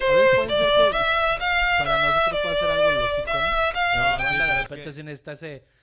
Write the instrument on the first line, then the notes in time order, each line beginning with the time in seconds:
violin
0.00 C5
0.48 D5
0.92 E5
1.40 F5
1.85 E5
2.32 D5
3.26 E5
3.74 F5
4.18 G5